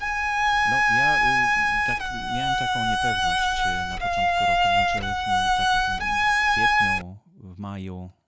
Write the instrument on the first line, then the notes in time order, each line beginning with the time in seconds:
violin
0.00 G#5
2.00 F#5
4.00 F5
5.02 F#5
6.00 G#5